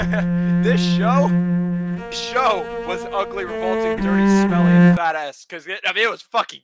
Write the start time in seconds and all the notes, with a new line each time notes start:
0.00 F3
1.97 A#3
3.47 A3
4.00 G3
4.50 F3